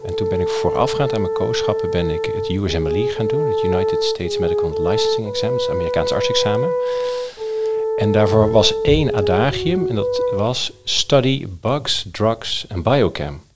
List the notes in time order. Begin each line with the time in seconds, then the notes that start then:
0.00 A4
2.66 G#4
3.14 A4
4.20 G#4
4.70 A4
5.24 B4
7.37 A4
8.95 G#4
9.48 F#4
9.96 B4